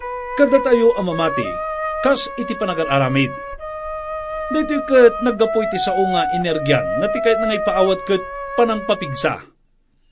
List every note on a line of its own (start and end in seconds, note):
0.00 1.06 B4
1.09 1.42 C#5
1.42 2.14 D#5
2.15 3.57 C#5
3.58 5.36 D#5
5.36 5.72 E5
5.72 6.44 F#5
6.45 7.15 D#5
7.15 7.50 E5
7.50 7.86 D#5
7.86 9.29 C#5